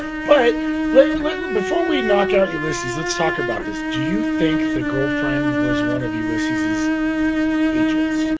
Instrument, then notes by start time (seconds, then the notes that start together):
cello
0.00 D#4
1.21 F#4
2.39 F4
3.61 D#4
4.81 D4
6.00 D#4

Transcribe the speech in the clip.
But let, let, before we knock out Ulysses, let's talk about this. Do you think the girlfriend was one of Ulysses's agents?